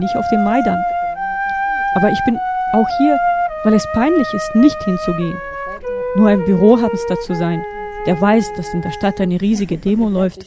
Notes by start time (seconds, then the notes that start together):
0.00 F5
1.15 G5
2.32 F#5
2.90 F5
3.48 D#5
5.20 C#5
5.82 B4
6.38 A#4
7.28 G#4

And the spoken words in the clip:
ich auf dem Maidan. Aber ich bin auch hier, weil es peinlich ist, nicht hinzugehen. Nur im Bürohamster zu sein, der weiß, dass in der Stadt eine riesige Demo läuft